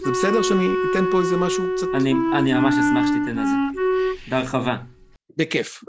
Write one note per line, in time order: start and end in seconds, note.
0.00 2.07 F#4
2.07 2.47 E4
2.47 3.30 D4
3.31 3.72 C#4
3.73 4.15 F#4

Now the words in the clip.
זה בסדר שאני אתן פה איזה משהו קצת... אני, אני ממש אשמח שתיתן את זה, בהרחבה. בכיף.